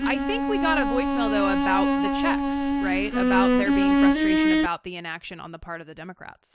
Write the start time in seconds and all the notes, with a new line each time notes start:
0.00 C#4
3.12 B3
3.65 C#4
4.15 D#4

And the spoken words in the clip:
I think we got a voicemail though about the checks, right? About there being frustration about the inaction on the part of the Democrats.